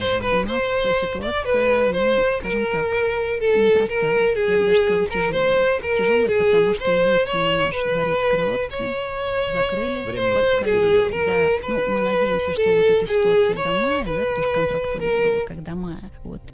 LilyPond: \new Staff \with { instrumentName = "violin" } { \time 4/4 \tempo 4 = 124 c''8 b'8 c''4. d''8 b'4 | c''4 ais'2 a'4 | ais'4 gis'4. ais'8 c''4 | ais'4 gis'4 c''4 cis''4 |
b'2 cis''2~ | cis''4 c''4 gis'4 ais'4 | b'2 a'4 gis'4 | cis''4 b'2 ais'4 | }